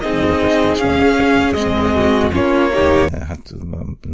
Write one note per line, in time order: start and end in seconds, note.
0.00 0.77 C4
0.00 0.79 D#4
0.00 1.94 G#4
0.00 0.77 D#5
0.77 1.54 C#4
0.77 1.56 C#4
0.77 1.53 F5
1.53 2.31 G#3
1.53 2.32 C4
1.53 2.30 D#5
1.94 2.32 F#4
2.32 3.08 A#3
2.32 2.70 C#4
2.32 2.71 F4
2.32 3.08 C#5
2.72 3.08 D#4
2.72 3.08 G4